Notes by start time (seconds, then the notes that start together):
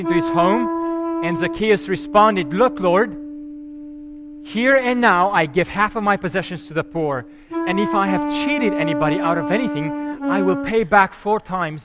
0.00 E4
1.59 D4
7.48 E4
8.02 D4
10.17 C#4